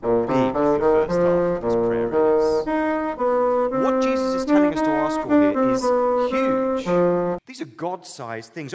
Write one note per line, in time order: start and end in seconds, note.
0.03 0.27 A#2
0.27 0.53 C3
0.53 0.79 D3
0.79 1.06 D#3
1.07 1.60 F3
1.60 2.10 A#2
2.10 2.63 D#3
2.65 3.17 D#4
3.17 3.69 B3
3.70 4.46 C4
4.46 4.72 D4
4.74 5.27 D#4
5.27 5.53 D4
5.53 5.80 C4
5.80 6.29 B3
6.29 6.82 C4
6.85 7.37 F3